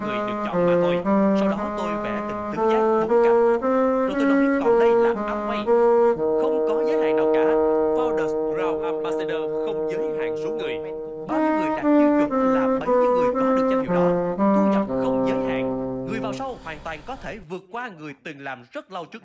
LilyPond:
\new Staff \with { instrumentName = "bassoon" } { \time 4/4 \tempo 4 = 117 gis4 f4 g4 gis4~ | gis4 a4 ais4 c'4 | cis'4 ais4 gis4 ais4 | dis1~ |
dis1~ | dis2 dis'4 d'4 | c'4 b4 c'4 f4 | g4 c2. | }